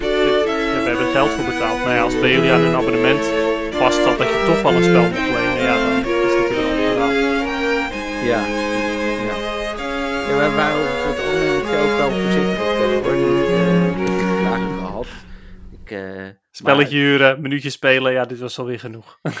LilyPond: <<
  \new Staff \with { instrumentName = "violin" } { \time 4/4 \tempo 4 = 129 d''4 e''4 fis''2~ | fis''4 e''4 cis''2 | d''4 e''4 f''4 g''4 | f''4 cis''4 dis''4 f''4 |
g''4 gis''2. | dis''4 f''2. | fis''4 f''4 dis''2 | cis''2 ais'2 | }
  \new Staff \with { instrumentName = "violin" } { \time 4/4 a'2 cis''4 b'4~ | b'8 a'8 gis'4 a'2 | f'4 ais'4 a'4 c''4~ | c''4 ais'4. gis'4. |
ais'4 c''2.~ | c''4 cis''2.~ | cis''2. c''4 | gis'2 fis'2 | }
  \new Staff \with { instrumentName = "viola" } { \time 4/4 fis'4 e'2. | dis'4 e'2. | d'4 g'4 f'4 dis'8 d'8 | c'4 f'4 dis'4 cis'4~ |
cis'4 dis'2. | gis'1 | fis'4 gis'4 ais'4 gis'8 fis'8 | f'4 cis'2. | }
  \new Staff \with { instrumentName = "cello" } { \time 4/4 d'4 cis'4 b8 a8 b4 | b,4 e4 a2 | ais4 a8 g8 f4 c'8 ais8 | a4 ais4 c'4 cis'4 |
ais4 gis2.~ | gis4 cis'4 gis4 b4 | ais4 gis4 fis4 gis4 | cis4 f4 fis2 | }
>>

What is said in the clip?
het- we hebben er geld voor betaald. Maar ja, als bij jullie aan een abonnement vast zat dat je toch wel een spel mocht lenen, ja, dan is het natuurlijk een ander verhaal. Ja, ik, ja. Ja, wij waren over het algemeen met geld wel voorzichtig ook verder hoor. Niet, eh, ik heb niet klagen gehad. Ik, eh, Spelletje huren, minuutje spelen, ja, dit was alweer genoeg.